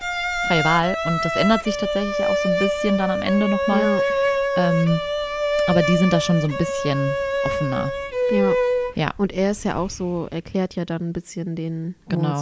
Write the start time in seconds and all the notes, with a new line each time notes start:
0.00 F5
0.82 E5
1.64 D5
3.24 C#5
4.86 D5
6.50 C#5
8.11 B4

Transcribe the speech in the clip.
freie Wahl. Und das ändert sich tatsächlich ja auch so ein bisschen dann am Ende nochmal. ja, Ähm, aber die sind da schon so ein bisschen offener. ja. Ja. Und er ist ja auch so, erklärt ja dann ein bisschen den Genau.